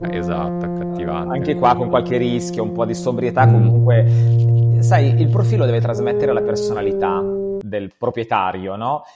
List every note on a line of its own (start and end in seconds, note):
0.00 3.38 F3
3.38 5.91 A#2
5.91 6.75 G#3
6.78 7.61 G3